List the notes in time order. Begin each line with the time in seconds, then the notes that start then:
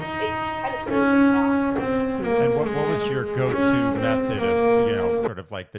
0.00 D#4
0.89 C#4
1.79 C4
2.22 A#3
2.64 G#3
3.52 C#4
3.96 C4
4.38 A#3